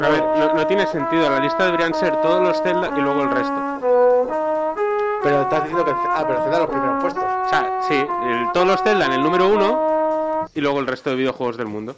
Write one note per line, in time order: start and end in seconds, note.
0.00 0.95 D#4
0.96 1.90 E4
1.90 2.85 D#4
2.88 3.80 C#4
3.80 4.27 B3
4.29 4.76 D#4
4.76 5.20 G#4
5.20 5.68 F#4
5.71 6.19 F4
6.20 6.68 D#4
6.70 7.15 C#4
7.15 8.07 F#4
8.07 8.55 F4
8.57 9.03 F#4
9.03 9.51 F4
9.53 10.47 D#4